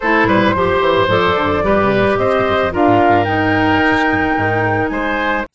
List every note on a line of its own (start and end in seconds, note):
0.00 0.27 A3
0.00 0.56 E4
0.00 0.27 A4
0.00 1.09 C5
0.27 0.54 G3
0.27 0.54 B4
0.54 0.80 F3
0.54 1.08 G4
0.54 1.64 C5
0.80 1.07 E3
1.07 1.35 F3
1.07 1.62 A4
1.07 2.17 D5
1.36 1.63 D3
1.63 2.17 G3
1.63 2.71 G4
1.63 2.19 B4
2.17 2.72 C4
2.17 2.72 C5
2.17 2.71 D#5
2.71 3.27 D4
2.71 3.25 F4
2.71 4.91 A#4
2.71 3.24 F5
3.24 5.43 D#4
3.24 4.36 D#4
3.24 4.88 G5
4.36 4.90 D#3
4.88 5.44 G#3
4.88 5.46 C5
4.88 5.42 G#5